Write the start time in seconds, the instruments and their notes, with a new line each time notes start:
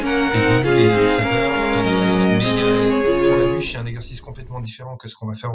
0.00 cello A#3, viola C#4, violin A#4 F#5
0.33 cello C4, viola D#4
0.63 cello C#4, viola F4, violin G#4 F5
0.91 cello C4, viola D#4
1.19 cello A#3, viola C#4, violin A#4
1.55 cello G#3
1.83 cello F#3, violin D#5
2.42 cello G#3, viola C4, violin G#4
2.89 violin C#5
3.06 cello C#3, viola F4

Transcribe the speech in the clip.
les goûts, les, saveurs. Euh, mais il y a pour la bûche, il y a un exercice complètement différent que ce qu'on va faire